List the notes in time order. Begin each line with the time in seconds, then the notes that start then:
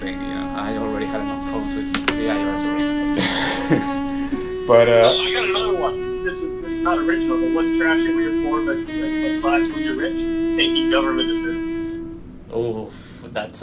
0.00 C#4
2.08 D4
3.18 C#4
4.32 F#4
6.63 E4
8.87 D#4
9.42 E4
9.70 D#4
9.97 E4